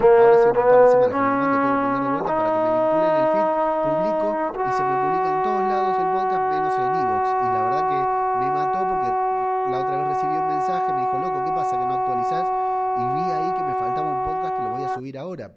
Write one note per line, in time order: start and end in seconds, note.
0.00 0.54 A#3
0.54 1.10 B3
1.10 2.24 C#4
2.26 4.53 D#4
4.54 15.00 F#4